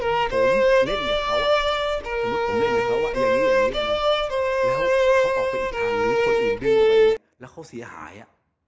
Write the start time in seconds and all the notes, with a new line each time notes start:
0.00 A#4
0.30 C5
0.86 D5
2.04 A#4
3.14 C5
3.73 D5
4.29 C5
5.71 A#4
6.63 A4